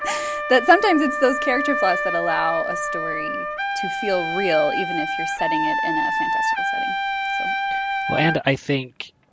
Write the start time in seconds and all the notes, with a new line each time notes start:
0.00 D5
3.57 G5
5.38 A5
6.55 G5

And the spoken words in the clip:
that sometimes it's those character flaws that allow a story to feel real, even if you're setting it in a fantastical setting. So, well, and I think